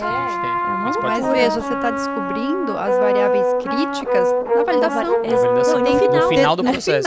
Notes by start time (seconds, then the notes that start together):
0.01 F4
1.22 D#4
1.60 C#4
2.85 B3
3.64 C#4
4.04 B3
4.47 A#3
4.66 B3
4.86 C#4
5.06 A#3
5.29 B3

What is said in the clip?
que a gente tem. é uma Mas pode- Mas veja, você está descobrindo as variáveis críticas na Na va- validação. ex- validação. Não, no final. No final do no processo.